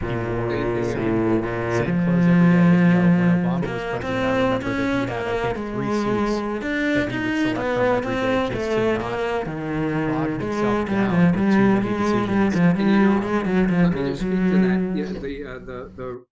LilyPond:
\new Staff \with { instrumentName = "cello" } { \time 4/4 \tempo 4 = 127 ais,2 a,4 ais,4 | f2.~ f8. ais16~ | ais8 c'4~ c'16 cis'4 ais4 gis16~ | gis2 d'4 dis'4 |
b4 c'4 a4 ais4 | dis2 gis4 g8 f8 | g4 gis4 g8 f8 g4 | gis8 fis8 f8 cis8 fis2 | }